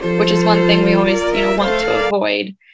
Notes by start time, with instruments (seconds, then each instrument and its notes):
0.00 cello F3, viola F4, violin A4 C5
1.04 cello A#3, violin A#4 D5
1.33 violin E5
1.57 cello A3, viola A4, violin C5 F5
1.85 cello A#3, violin D5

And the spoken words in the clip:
which is one thing we always, you know, want to avoid